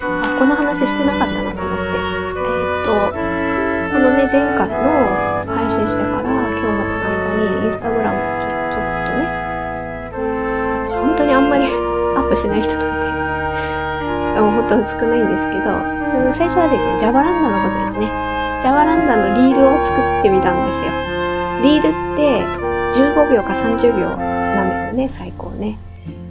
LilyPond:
<<
  \new Staff \with { instrumentName = "flute" } { \time 4/4 \tempo 4 = 77 b'2 cis''4 d''4 | e''4 fis''4 e''8 d''8 a'8 b'8 | cis''4 dis''4 e''2~ | e''4 c''4 f''4 d''4 |
g''2 gis''4 g''4~ | g''4 gis''4 ais''4 gis''4 | f''4 g''4. gis''8 a''4~ | a''4 g''2 f''4 | }
  \new Staff \with { instrumentName = "oboe" } { \time 4/4 fis'4 b'4 ais'4 b'4 | a'2 gis'4 e'4 | a'2 gis'2~ | gis'4 a'4 c''4 ais'4~ |
ais'1~ | ais'4 c''4 cis''4 c''4 | gis'4 cis''4 c''2~ | c''8 d''16 e''16 d''4 c''8 ais'8 a'4 | }
  \new Staff \with { instrumentName = "clarinet" } { \time 4/4 d'2 fis'2 | e'4 d'8 cis'8 b4 cis'8 d'8 | e'4 fis'4 b2~ | b4 c'4 f'2 |
dis'2 f'4 dis'4~ | dis'1 | f'2 e'4 f'4~ | f'2 e'4 c'4 | }
  \new Staff \with { instrumentName = "bassoon" } { \time 4/4 b4 g4 fis4 b4 | cis'4 d'8 d8 e4 a,4 | a8 gis8 fis4 e2~ | e4 a2 ais4 |
dis4 dis'4 d'4 dis'4~ | dis'8 d'8 c'8 ais8 gis8 g8 gis4 | cis'8 c'8 ais4 c'4 f4~ | f4 ais4 c'4 f4 | }
>>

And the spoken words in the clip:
あ、この話してなかったなと思って。えー、っと、このね、前回の配信してから今日までの間にインスタグラムをちょちょっとね、私本当にあんまりアップしない人なんでもう本当少ないんですけど、最初はですね、ジャバランダのことですね。ジャバランダのリールを作ってみたんですよ。リールって15秒か30秒 なんですよね、最高ね。